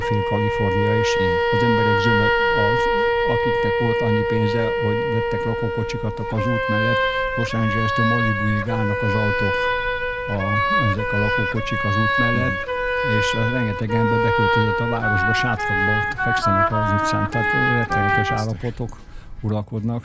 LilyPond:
\new Staff \with { instrumentName = "oboe" } { \time 4/4 \tempo 4 = 104 ais'1~ | ais'1~ | ais'2. c''4~ | c''4 cis''2 b'4~ |
b'2 cis''4 b'4 | cis''2 b'2 | ais'2 fis'4 gis'4 | fis'8 e'8 dis'4 gis'4 g'4 | }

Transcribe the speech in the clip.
fél Kalifornia, és Mm. az emberek zöme, az, akiknek volt annyi pénze, hogy vettek lakókocsikat az út mellett, Los Angeles-től Malibuig állnak az autók, a, ezek a lakókocsik az út mellett, Mhm. és a rengeteg ember beköltözött a városba, sátrakba, ott fekszenek az utcán, tehát rettenetes állapotok uralkodnak